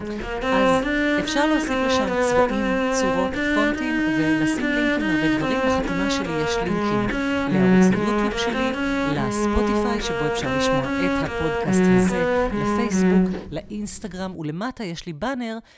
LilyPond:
\new Staff \with { instrumentName = "cello" } { \time 4/4 \tempo 4 = 144 gis8 ais8 c'4 d'4 dis'4 | c'4 b4 c'2 | d'4 dis'2 d'4 | dis'4 c'4 cis'4 ais4 |
gis4 cis'4 fis4 gis4 | ais8 c'8 cis'4 gis2 | ais4 c'4 cis'4 ais4 | fis4 b4 gis4 fis4 | }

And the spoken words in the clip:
אז אפשר להוסיף לשם צבעים, צורות, פונטים ולשים לינקים להרבה דברים. בחתימה שלי יש לינקים לערוץ היוטיוב שלי, לספוטיפיי, שבו אפשר לשמוע את הפודקאסט הזה, לפייסבוק, לאינסטגרם, ולמטה יש לי באנר